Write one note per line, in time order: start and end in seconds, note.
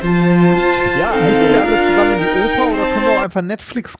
0.00 0.55 F3
0.00 1.11 F4
0.00 1.08 C5
0.00 1.11 A5
0.55 1.09 F4
1.10 1.63 C4
1.10 1.64 D#4
1.10 1.62 A4
1.10 2.18 F5
1.62 2.18 D4
1.62 2.17 F4
1.62 2.70 A#4
2.18 2.70 D#4
2.18 3.24 D#4
2.18 2.72 G5
2.70 3.24 C4
2.70 3.24 C5
2.70 3.24 A5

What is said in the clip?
Ja, also, müssen wir alle zusammen in die Oper oder können wir auch einfach Netflix